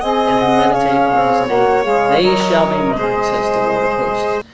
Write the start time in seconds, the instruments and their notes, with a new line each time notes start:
0.00 bassoon C4, saxophone G#4, violin D#5, flute G#5
0.39 flute F#5
0.72 bassoon C#4, violin C#5, flute F5
1.14 bassoon C4
1.46 bassoon A#3, saxophone F#4, flute F#5
1.82 bassoon G#3, saxophone G#4, flute F5
2.21 bassoon F#3, saxophone A#4, flute D#5
2.95 bassoon G#3, saxophone G#4, violin C5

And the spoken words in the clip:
and who meditate on his name. They shall be mine, says the Lord of hosts.